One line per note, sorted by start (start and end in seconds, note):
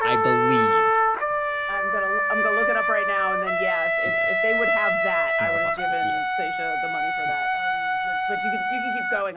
0.00 1.15 A4
1.20 3.46 D5
3.46 5.76 E5
5.77 9.22 F#5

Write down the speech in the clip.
I believe. I'm gonna I'm gonna look it up right now, and then yeah, if if, Yes. if they would have that, I would have apostrophe, given yes. Seisha the money for that. Uh, but you can you can keep going.